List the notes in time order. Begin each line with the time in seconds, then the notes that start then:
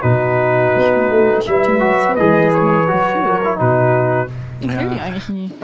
0.00 B2 D#4 F#4 B4
0.77 B3
1.10 A3
1.45 G3 E4 B4 E5
1.79 F#3 F#4
2.15 E3 G#4 D#5
2.53 C#5
2.87 F#3 F#4
3.25 A#4
3.44 E4
3.56 B2 D#4 F#4 B4